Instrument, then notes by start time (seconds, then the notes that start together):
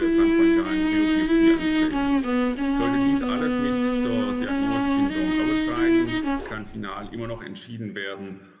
viola
0.00 E4
0.64 D#4
1.28 E4
1.58 D#4
1.90 C#4
2.23 B3
2.57 C#4
3.20 B3
4.47 C#4
5.09 D#4
5.76 E4
6.07 D#4
6.23 C#4